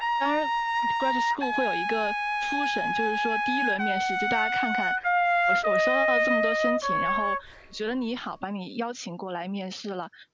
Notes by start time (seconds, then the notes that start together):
0.00 A#5
1.40 G#5
3.79 F#5
5.03 F5
5.63 D#5
6.81 C#5